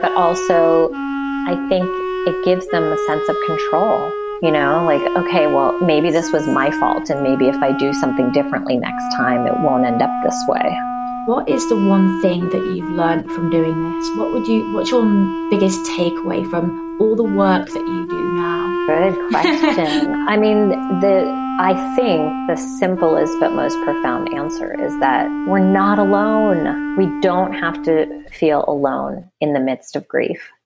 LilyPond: \new Staff \with { instrumentName = "clarinet" } { \time 4/4 \tempo 4 = 68 fis'4 cis'4 fis'4 gis'4~ | gis'4 f'2 dis'4 | cis'2 b2~ | b4 e'4 fis'8 dis'8 e'4~ |
e'2.~ e'8 d'8 | e'8 f'4. e'8 d'8 c'4~ | c'2 e'2 | d'1 | }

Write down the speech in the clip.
But also, I think it gives them a sense of control. You know, like, okay, well, maybe this was my fault. And maybe if I do something differently next time, it won't end up this way. What is the one thing that you've learned from doing this? What would you what's your biggest takeaway from all the work that you do now? Good question. I mean, the I think the simplest but most profound answer is that we're not alone. We don't have to feel alone in the midst of grief.